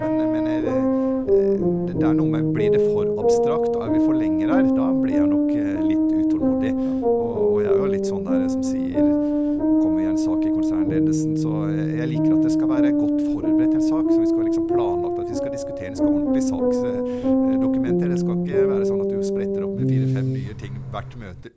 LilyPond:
\new Staff \with { instrumentName = "tuba" } { \time 4/4 \tempo 4 = 94 dis'4 c'4 g8 f8 dis4 | gis4 ais4 dis'4 c'4 | d'4 dis'4 c'4 ais8 gis8 | g4 c'4 d'4 dis'4~ |
dis'4 dis2 dis'4 | d'4 dis'4 e'4 f'4 | cis'4 d'8 c'8 b4 c'4 | f4 g2 c4 | }